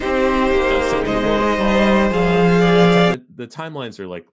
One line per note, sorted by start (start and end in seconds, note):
0.00 0.51 C4
0.00 2.10 D#4
0.00 1.04 G4
0.00 1.04 C5
0.51 1.03 A#3
1.04 1.57 G#3
1.04 2.60 C5
1.04 2.10 D#5
1.57 2.10 G3
2.10 3.14 F3
2.10 3.14 G#4
2.10 3.14 F5
2.60 3.12 D5